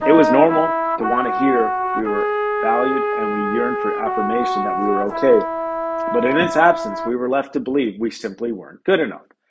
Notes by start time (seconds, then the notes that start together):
0.00 D#4
0.48 E4
1.02 F#4
2.05 G#4
4.05 F#4
5.10 E4